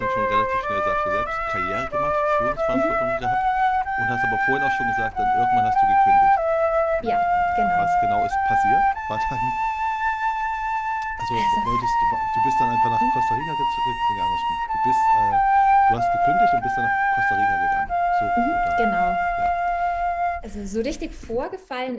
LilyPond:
\new Staff \with { instrumentName = "flute" } { \time 4/4 \tempo 4 = 94 c''4 d''4 e''4 d''4 | e''4 fis''4 g''2 | fis''4 g''4 e''4 f''4~ | f''4 g''4 a''2~ |
a''4. ais''8. c'''16 ais''8 a''4~ | a''4 ais''2 a''4 | g''4 f''4 g''2 | f''1 | }